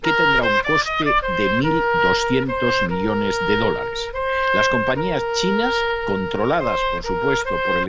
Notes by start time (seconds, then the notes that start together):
0.03 A#4
0.42 C5
0.63 D5
0.84 D#5
1.05 D5
1.22 C5
1.63 A#4
2.48 C5
2.89 A#4
4.13 C5
4.96 A#4
6.59 C5
7.04 A#4
7.45 C5